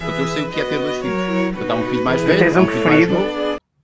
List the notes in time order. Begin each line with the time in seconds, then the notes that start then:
0.00 E3 G#4 B4 E5
0.51 B3 F#4 D#5
1.01 F#3 A#4 C#5
1.27 E4
1.53 B2 D#4 F#4 B4
2.05 E3 E4 G#4
2.56 A3 A4 C#5
3.07 B3 D4 D5
3.34 G#4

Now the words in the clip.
Portanto, eu sei o que é ter dois filhos. Portanto, há um filho mais Tu velho, tens há um filho preferido? mais novo.